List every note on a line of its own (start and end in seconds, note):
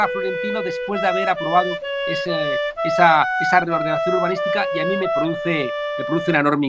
0.02 0.92 B4
0.92 1.35 E5
1.35 1.80 D5
1.81 2.27 C#5
2.27 2.73 D5
2.76 3.19 E5
3.19 3.64 F#5
3.68 4.35 E5
4.35 4.58 D5
4.58 5.03 C#5
5.03 5.25 E5
5.25 6.40 D5